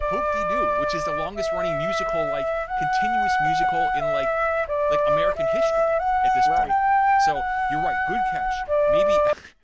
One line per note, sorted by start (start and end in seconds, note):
0.00 1.30 D5
1.35 2.67 E5
2.67 3.99 F#5
3.99 4.66 E5
4.67 5.34 D5
5.35 5.98 E5
5.98 6.65 F#5
6.68 7.33 G5
7.33 8.66 F#5
8.67 9.33 D5